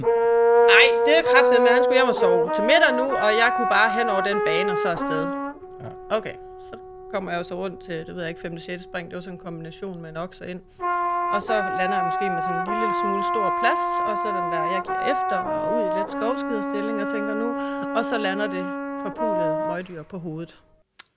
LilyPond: \new Staff \with { instrumentName = "trombone" } { \time 4/4 \tempo 4 = 97 ais2 b4. ais8 | dis'4 fis'2 gis'4 | cis'4 fis'2.~ | fis'1~ |
fis'4. f'4 fis'4.~ | fis'8 f'2.~ f'8 | fis'4 dis'4 cis'2~ | cis'2. dis'4 | }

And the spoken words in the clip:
Ej, det er kraftigt, men han skulle hjem og sove til middag nu, og jeg kunne bare hen over den bane, og så afsted. Ja. Okay, så kommer jeg jo så rundt til, det ved jeg ikke, 5. 6. spring, det var sådan en kombination med en okser ind. Og så lander jeg måske med sådan en lille smule stor plads, og så den der, jeg giver efter og ud i let skovskiderstilling og tænker nu, og så lander det forpulet møgdyr på hovedet.